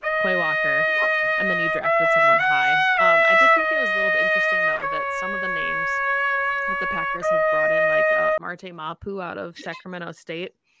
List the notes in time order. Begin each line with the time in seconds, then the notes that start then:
0.03 D#5
1.83 E5
2.39 F#5
2.98 E5
3.58 D#5
4.81 C#5
7.21 D#5